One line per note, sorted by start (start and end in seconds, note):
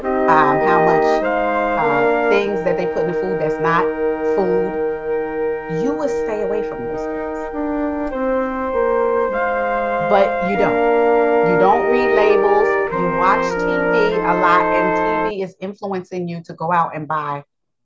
0.00 0.59 C4
0.00 1.81 D#4
0.00 1.21 G4
0.00 1.24 D#5
0.59 1.19 A#3
1.20 1.80 G#3
1.20 1.79 C5
1.20 2.41 F5
1.79 2.40 A#3
1.79 2.41 D4
1.79 8.10 A#4
2.41 6.91 D#3
2.41 10.51 D#4
2.41 9.30 G5
6.91 7.51 D#4
7.53 8.12 D4
8.10 8.72 C4
8.10 10.50 C5
8.72 9.29 A#3
9.29 10.49 G#3
9.29 11.70 F5
10.52 11.69 A#3
10.52 11.70 D4
10.52 14.11 A#4
11.69 12.89 D#3
11.69 12.90 G4
11.69 12.29 D#5
12.29 12.89 D5
12.90 15.31 F3
12.90 13.52 C4
12.90 13.50 C5
13.50 14.12 D4
13.50 14.10 A#4
14.11 15.31 D#4
14.11 15.31 A4
14.11 15.30 C5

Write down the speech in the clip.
um, how much uh, things that they put in the food that's not food, you would stay away from those things. But you don't. You don't read labels. You watch TV a lot, and TV is influencing you to go out and buy